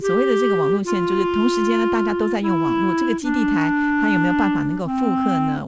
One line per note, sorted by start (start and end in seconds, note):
0.00 0.80 G4
0.84 2.40 F4
2.40 3.20 E4
3.20 4.80 D4
4.83 5.58 C4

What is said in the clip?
所谓的这个网路线，就是同时间呢大家都在用网。络这个基地台，它有没有办法能够负荷呢？